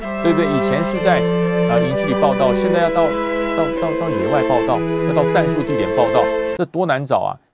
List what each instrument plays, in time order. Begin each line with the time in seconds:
0.00 cello G3, viola G4, violin C5 E5
0.94 cello F3, viola A4, violin D5
1.89 cello G3, viola G4, violin B4
2.36 viola F#4
2.79 cello G#3, viola E4, violin E5
3.74 cello A3, violin C5
4.23 violin A4
4.71 cello E3, violin G#4 B4
5.61 cello A3, violin A4 C5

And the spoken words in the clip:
对不对？以前是在呃营区里报道，现在要到到到到野外报道，要到战术地点报道，这多难找啊！